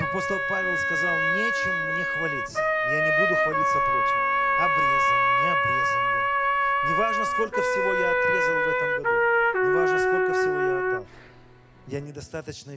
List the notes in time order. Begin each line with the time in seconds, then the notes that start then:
0.00 C#5
2.55 D#5
3.52 C#5
7.52 B4
9.04 A#4
9.54 F#4